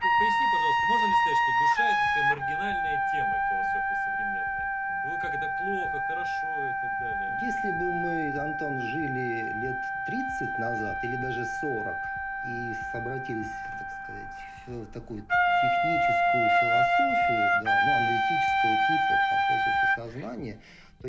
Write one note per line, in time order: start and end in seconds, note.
0.00 1.76 A#5
1.76 2.35 G#5
2.36 15.29 G5
15.29 17.64 F5
17.65 20.00 G5